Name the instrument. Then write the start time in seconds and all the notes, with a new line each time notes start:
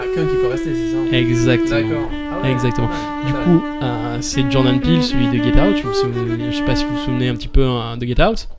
viola
0.00 F#4
0.52 E4
2.09 D4
4.32 C#4
4.82 B3
5.10 C#4
5.35 D4
5.83 G4
6.13 F#4
6.27 E4
6.38 D4